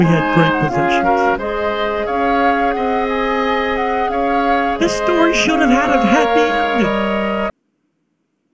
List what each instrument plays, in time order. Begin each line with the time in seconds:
0.00 bassoon G#3, clarinet D#4, oboe C5, flute G#5
0.52 flute F#5
0.68 bassoon C#4, clarinet F4, oboe G#4, flute F5
1.03 clarinet F#4, oboe A#4
1.37 bassoon G#3, clarinet G#4, oboe C5, flute D#5
2.06 bassoon C#4, oboe C#5, flute F5
2.71 bassoon C4, oboe D#5, flute F#5
3.09 flute G#5
3.76 flute F#5
4.08 bassoon C#4, oboe C#5, flute F5
4.78 bassoon G#3, oboe C5, flute D#5
5.45 bassoon C#4, oboe C#5, flute F5
5.82 bassoon C4
6.15 bassoon A#3, clarinet A#4
6.47 bassoon G#3
6.81 bassoon G3, flute D#5